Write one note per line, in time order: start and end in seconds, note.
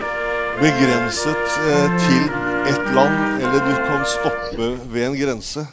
0.00 0.53 A#3
0.00 1.99 F4
0.00 0.56 A#4
0.00 0.57 D5
0.53 1.10 A3
0.53 1.12 C5
0.53 1.13 F5
1.14 1.70 A#3
1.14 1.71 A#4
1.14 1.72 D5
1.71 2.23 F3
1.71 2.27 A4
1.71 2.27 C5
1.99 2.28 D#4
2.23 2.80 A#2
2.23 2.84 D4
2.23 3.40 A#4
2.30 2.83 F4
2.83 3.39 G3
2.83 3.41 D#4
2.83 3.40 G4
3.41 3.97 A3
3.41 3.95 C4
3.41 4.54 F4
3.41 3.98 C5
3.95 4.52 A#3
3.95 4.54 A#3
3.95 4.55 D5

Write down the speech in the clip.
begrenset eh, til ett land, eller du kan stoppe ved en grense.